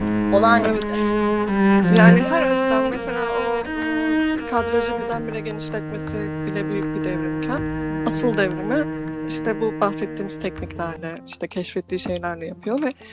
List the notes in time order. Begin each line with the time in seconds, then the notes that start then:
0.00 G#2
0.75 G#3
1.48 G3
1.83 F3
2.19 C4
2.94 A#3
3.65 D#4
4.39 A#3
5.12 D#3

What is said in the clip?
Olağanüstü. Evet. Yani her açıdan mesela o, o kadrajı birdenbire genişletmesi bile büyük bir devrimken asıl devrimi işte bu bahsettiğimiz tekniklerle, işte keşfettiği şeylerle yapıyor ve